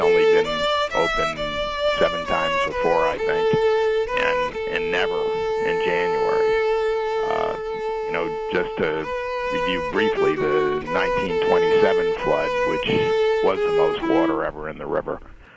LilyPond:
\new Staff \with { instrumentName = "violin" } { \time 4/4 \tempo 4 = 133 a'4 d''4 e''4 d''4~ | d''4 cis''4 b'4 a'4~ | a'4 b'4 a'2~ | a'1~ |
a'1 | b'2 a'8 g'8 fis'4 | b'4 a'2 b'4~ | b'8 a'4. gis'4 e'4 | }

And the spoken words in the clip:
only been open seven times before, I think, and and never in January. Uh, you know, just to review briefly the 1927 flood, which was the most water ever in the river